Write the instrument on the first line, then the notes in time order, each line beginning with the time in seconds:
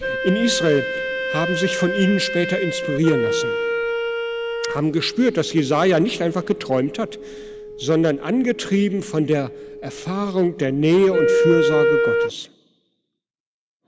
clarinet
0.01 C5
3.02 A#4
4.78 G#4
11.10 A#4